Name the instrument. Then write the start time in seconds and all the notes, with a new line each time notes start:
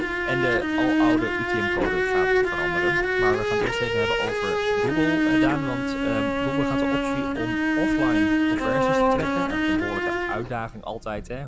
cello
0.00 F4
0.60 D#4
1.18 F4
1.85 F#4
2.44 F4
3.03 F#4
3.34 G#4
3.67 A#4
4.27 G#4
4.88 D#4
5.52 C#4
7.36 D#4
8.59 C4
9.20 C#4
9.50 D#4
9.79 F4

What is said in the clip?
En de aloude UTM-code gaat veranderen. Maar we gaan het eerst even hebben over Google, Daan. Want um, Google gaat de optie om offline conversies te trekken. Eigenlijk een behoorlijke uitdaging altijd. Hè?